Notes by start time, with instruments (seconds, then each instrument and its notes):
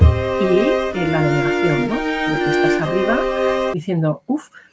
0.00 cello C4, viola G4, violin C5 D#5
0.91 cello D4, viola F4, violin A#4 F5
1.90 viola D#4, cello D#4, violin G5
2.35 cello D4, viola F4
2.81 cello C4, viola G4, violin C5 D#5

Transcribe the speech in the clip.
y eh, la delegación, ¿no? Pero tú estás arriba diciendo, uff,